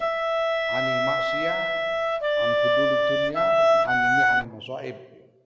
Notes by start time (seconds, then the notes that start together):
0.00 E5
2.20 D5
3.34 E5
3.87 F#5